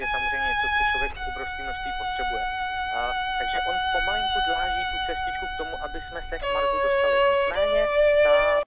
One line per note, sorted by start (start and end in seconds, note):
0.00 1.11 G#5
1.16 6.42 F#5
6.42 7.53 C#5
7.55 8.63 D5